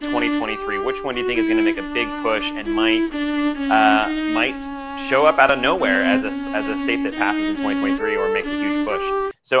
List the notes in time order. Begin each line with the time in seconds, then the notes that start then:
0.01 D4
0.45 G4
1.13 F#4
1.34 E4
1.74 D4
2.65 E4
3.12 D4
3.55 C#4
4.01 D#4
4.44 C#4
5.78 C4
6.22 C#4
7.12 D#4
7.55 C#4
7.98 A4
8.43 D4
8.89 G4